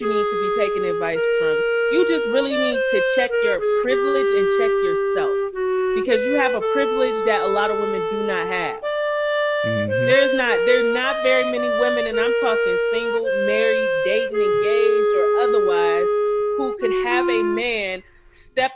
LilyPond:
\new Staff \with { instrumentName = "clarinet" } { \time 4/4 \tempo 4 = 109 gis'2 ais'2~ | ais'8 d''8 c''4 ais'8 gis'8 g'4~ | g'2 fis'4 b'4 | a'1 |
d''2 c''4 ais'4 | dis''4 d''4 ais'2 | c''2 gis'2~ | gis'2~ gis'8 fis'8 f'4 | }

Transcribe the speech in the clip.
you need to be taking advice from. You just really need to check your privilege and check yourself because you have a privilege that a lot of women do not have. Mhm. There's not there are not very many women, and I'm talking single, married, dating, engaged, or otherwise, who could have a man step